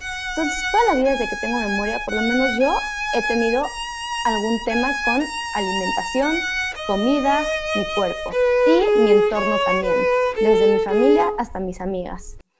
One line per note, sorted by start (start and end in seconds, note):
0.00 1.03 F#5
1.05 2.08 G#5
2.08 2.60 F#5
2.60 3.63 G#5
3.63 4.66 A#5
4.69 5.20 G#5
5.20 6.21 A#5
6.21 6.73 F#5
6.75 8.30 D#5
8.32 8.80 B4
8.80 9.32 G#4
9.34 9.83 C#5
9.83 10.34 B4
10.36 10.88 A4
10.88 11.40 G#4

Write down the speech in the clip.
Entonces, toda la vida desde que tengo memoria, por lo menos yo he tenido algún tema con alimentación, comida, mi cuerpo y mi entorno también, desde mi familia hasta mis amigas.